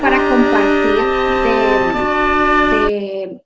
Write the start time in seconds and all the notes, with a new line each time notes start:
0.00 D4 G4 D#5 A#5
0.97 C4 A5
1.93 D4 F#4 D5